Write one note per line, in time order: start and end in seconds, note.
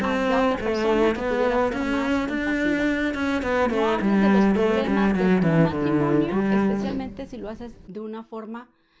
0.00 0.57 C4
0.60 1.15 A3
1.15 1.72 B3
1.72 2.28 C#4
2.28 3.14 D4
3.14 3.42 C#4
3.42 3.70 B3
3.70 3.98 A3
4.01 4.55 G3
4.55 4.84 A3
4.87 5.15 G3
5.15 5.42 F#3
5.42 5.70 E3
5.70 6.28 D3
6.31 6.88 G3